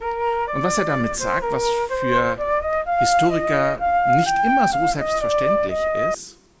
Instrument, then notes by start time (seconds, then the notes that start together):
flute
0.01 A#4
0.47 D5
1.19 C5
1.41 A#4
1.89 C5
2.37 D5
2.61 D#5
2.85 F5
3.29 D#5
3.79 F5
4.25 G5
4.72 F5
4.97 D#5
5.21 D5
5.68 D#5